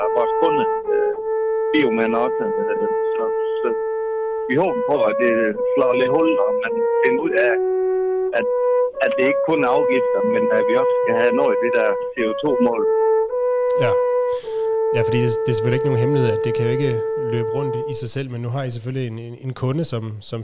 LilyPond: \new Staff \with { instrumentName = "horn" } { \time 4/4 \tempo 4 = 106 a'4. gis'8 a'2~ | a'1~ | a'16 b'8 cis''4 b'2 ais'16~ | ais'8. fis'2 b'4 cis''16~ |
cis''8. b'2.~ b'16~ | b'4. cis''8 b'8 a'4 b'8~ | b'4. a'2~ a'8~ | a'1 | }